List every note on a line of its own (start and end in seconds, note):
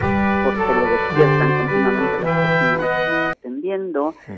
0.00 0.56 G3
0.00 0.55 G4
0.00 0.56 B4
0.00 2.25 D5
0.55 1.12 F#3
0.55 1.11 A4
0.55 0.84 A4
0.84 1.12 B4
1.12 1.68 D3
1.12 1.41 G4
1.12 1.66 C5
1.42 1.69 F#4
1.66 1.95 G3
1.66 1.96 G4
1.66 2.23 B4
1.95 2.22 F#3
1.95 2.22 A4
2.22 2.78 E3
2.22 3.05 B4
2.22 2.80 E5
2.22 2.78 G5
2.78 3.33 B3
2.78 3.33 D#5
2.78 3.33 F#5
3.05 3.33 E4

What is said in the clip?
porque le despiertan continuamente las personas que está atendiendo